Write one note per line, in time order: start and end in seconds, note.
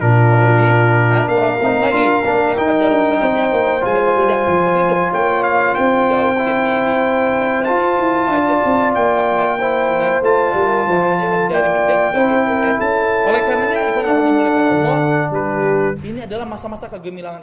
0.00 1.27 A#2
0.00 1.60 D4
0.00 1.30 F4
0.00 1.28 A#4
1.27 1.59 A#3
1.27 3.20 A#4
1.27 2.55 F5
1.61 1.90 C4
1.61 1.91 D#4
1.90 2.22 D4
1.90 2.23 F4
2.24 2.56 A#3
2.24 2.56 D4
2.57 2.88 D#4
2.57 3.80 D#4
2.57 3.84 G5
2.88 3.20 D4
3.20 3.51 C4
3.20 5.11 C5
3.51 3.83 A#3
3.80 4.14 G#3
3.80 6.36 F4
3.80 5.12 G#5
4.14 4.46 G3
4.47 5.10 F3
5.11 5.76 A#3
5.11 5.74 C#5
5.11 5.43 G5
5.43 5.74 F5
5.74 7.68 C4
5.74 8.32 C5
5.74 7.64 G5
6.38 7.65 E4
7.64 9.58 F4
7.64 7.99 F4
7.64 8.92 A5
7.99 8.28 E4
8.28 8.60 D4
8.28 9.59 D5
8.64 8.95 C4
8.94 10.21 A#3
8.94 10.22 G5
9.59 10.23 E4
9.59 10.54 C5
10.21 10.53 A3
10.21 12.13 F4
10.21 11.51 A5
10.54 10.86 G3
10.54 10.86 A#4
10.86 11.49 F3
10.86 11.18 C5
11.19 11.51 A4
11.49 12.13 A#3
11.49 12.14 D5
11.49 12.80 G5
12.13 12.78 C4
12.13 14.04 E4
12.13 12.46 C5
12.46 12.77 A#4
12.77 14.07 C#4
12.77 15.32 A4
12.77 13.75 A5
13.75 14.03 G5
14.03 15.95 D4
14.03 14.70 D4
14.03 15.31 F#5
14.70 15.30 D3
15.30 15.94 G3
15.30 15.97 G4
15.30 15.97 B4